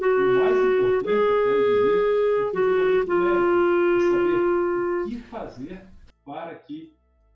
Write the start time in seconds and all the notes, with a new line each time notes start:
0.00 F#4
1.04 G#4
2.52 F#4
3.06 F4